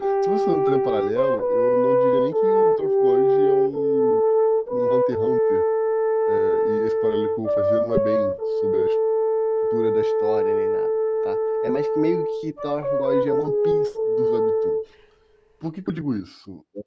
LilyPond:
\new Staff \with { instrumentName = "horn" } { \time 4/4 \tempo 4 = 129 g'2~ g'8 c''8 b'4~ | b'4 a'4 g'2 | a'2 b'4 a'4~ | a'1 |
d''4 cis''4 a'2~ | a'1~ | a'2. d''8 cis''8 | b'8 a'8 gis'4 a'2 | }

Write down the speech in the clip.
Se você fazer um paralelo, eu não diria nem que o Torf God é um, um Hunter x Hunter é, e esse paralelo que eu vou fazer não é bem sobre a estrutura da história nem nada, tá? É mais que meio que of God é One Piece dos webtoons. Por que, que eu digo isso?